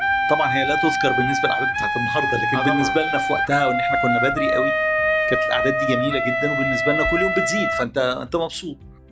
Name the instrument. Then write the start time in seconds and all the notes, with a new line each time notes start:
trumpet
0.00 G5
1.74 G#5
2.59 G5
3.50 F5
4.36 D#5
6.09 E5